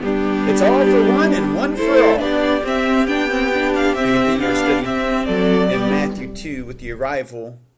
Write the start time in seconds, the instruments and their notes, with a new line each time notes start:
0.00 cello G3, viola B3, violin D4 G4
1.74 cello A3, viola E4, violin A4 C5
2.17 cello B3, viola D4, violin G4 D5
2.63 cello C4, viola C4, violin E5
3.06 cello B3, viola D4, violin G5
3.28 viola C4
3.53 viola D4
3.75 violin F5
3.94 cello C4, viola C4, violin E5
4.39 cello B3, viola D4, violin F5
4.83 viola C4, cello C4, violin E5
5.25 cello F#3, violin A4 D5
5.71 cello G3, viola B3, violin G4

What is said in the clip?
It's all for one and one for all. We continue our study in Matthew 2 with the arrival